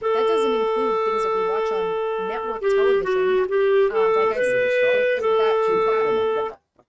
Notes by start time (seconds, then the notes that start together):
0.01 A4
2.61 G4
3.03 F#4
3.48 G4
3.91 A4
4.35 B4
5.21 A4